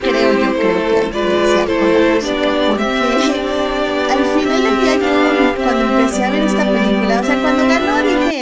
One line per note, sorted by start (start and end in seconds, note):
0.00 0.55 C4
0.00 1.13 E4
0.00 0.56 G4
0.00 1.11 C5
0.55 1.11 A3
0.55 1.12 A4
1.11 1.68 G#3
1.11 1.68 F4
1.11 1.66 B4
1.11 1.66 D5
1.66 2.24 A3
1.66 2.20 E4
1.66 2.22 A4
1.66 2.22 C5
2.20 2.77 B3
2.20 2.76 D4
2.20 8.31 G4
2.20 2.78 D5
2.77 3.86 C4
2.77 3.34 C4
2.77 3.31 E5
3.31 4.45 D4
3.31 4.43 D5
3.86 4.41 B3
4.44 5.00 C4
4.44 4.99 E5
5.00 5.56 B3
5.00 5.54 D4
5.00 5.55 F5
5.54 6.09 C4
5.54 6.11 C4
5.54 6.11 E5
6.10 7.22 G3
6.10 7.22 B3
6.10 7.22 D5
7.22 7.78 C4
7.22 8.04 E5
7.78 8.31 B3
7.78 8.31 D4
8.04 8.18 F5
8.20 8.31 G5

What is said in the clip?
creo, yo creo que hay que iniciar con la música, porque al final del día yo, cuando empecé a ver esta película, o sea, cuando ganó, dije